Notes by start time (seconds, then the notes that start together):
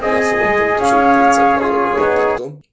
0.00 C4 G#4 D#5 G#5
0.43 G#3
0.77 C#4 C#5 F5
1.57 F4 G#4 C#5
1.98 B3 D#4